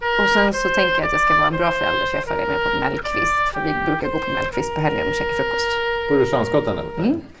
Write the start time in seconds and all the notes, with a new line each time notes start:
0.01 A#4
0.52 C5
1.02 D5
1.52 C5
2.26 A#4
3.03 D5
3.53 G4
4.02 C5
4.52 A#4